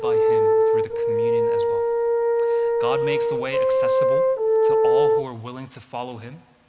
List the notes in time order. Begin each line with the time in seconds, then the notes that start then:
0.00 A4
0.90 A#4
3.50 C5
4.37 A4